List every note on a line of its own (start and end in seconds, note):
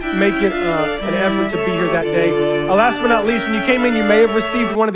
0.00 0.27 D4
0.00 0.52 E4
0.00 0.76 E5
0.00 0.49 G5
0.29 0.48 C#4
0.48 0.98 D4
0.48 0.75 F4
0.48 0.99 F5
0.75 1.00 A4
0.75 1.51 D5
1.00 1.50 G3
1.00 1.26 A#4
1.00 2.01 E5
1.26 1.50 E4
1.50 2.00 A3
1.50 1.75 A4
1.50 1.99 C#5
1.76 2.01 G4
1.99 2.74 D3
1.99 2.76 F4
1.99 2.74 A4
1.99 2.73 D5
2.73 3.24 D4
2.73 2.99 G4
2.73 3.26 D5
2.73 3.23 A5
2.99 3.24 A4
3.25 3.77 C#4
3.25 3.49 A#4
3.25 3.89 E5
3.25 3.75 G5
3.49 4.62 A4
3.77 4.28 D4
3.77 4.26 F5
3.91 4.24 D5
4.24 4.75 A3
4.24 4.74 C#5
4.24 4.75 E5
4.65 4.75 G4